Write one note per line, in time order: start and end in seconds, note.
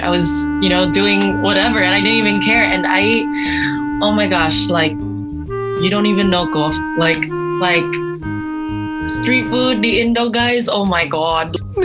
0.00 5.45 D4
5.46 5.92 G4
5.93 6.37 F4
6.37 7.27 D#4
7.27 8.18 F4
8.19 10.00 D#4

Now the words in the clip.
I was, you know, doing whatever and I didn't even care. And I, oh my gosh, like, you don't even know, Golf. Like, like, street food, the Indo guys, oh my God.